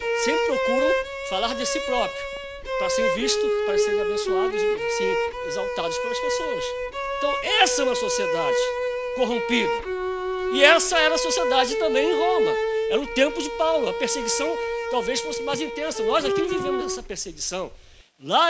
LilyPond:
\new Staff \with { instrumentName = "violin" } { \time 4/4 \tempo 4 = 113 ais'4 c''4 cis''2~ | cis''4 c''4 gis'2 | fis'8 gis'8 ais'4 b'2~ | b'4 cis''4 b'2~ |
b'4. ais'4 fis'4.~ | fis'8 b'4. a'2~ | a'8 ais'2.~ ais'8~ | ais'2 a'8 g'8 fis'4 | }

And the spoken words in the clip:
sempre procuram falar de si próprio, para serem vistos, para serem abençoados e assim, exaltados pelas pessoas. Então, essa é uma sociedade corrompida. E essa era a sociedade também em Roma. Era o tempo de Paulo. A perseguição talvez fosse mais intensa. Nós aqui não vivemos essa perseguição. Lá